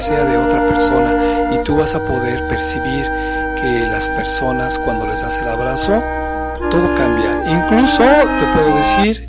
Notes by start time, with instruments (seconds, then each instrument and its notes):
0.00 bassoon A#3, oboe A#4, flute F5
0.06 clarinet D4
1.64 bassoon D#3, clarinet D#4, flute G5
5.75 bassoon D#4
6.58 bassoon D4, clarinet F4, flute G#5
7.40 clarinet D#4, bassoon D#4, flute G5
7.83 bassoon D4
8.22 bassoon C4, oboe D#5, flute G#5
8.66 bassoon G#3, oboe C5, flute G5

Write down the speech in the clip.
sea de otra persona. Y tú vas a poder percibir que las personas cuando les das el abrazo, todo cambia. Incluso te puedo decir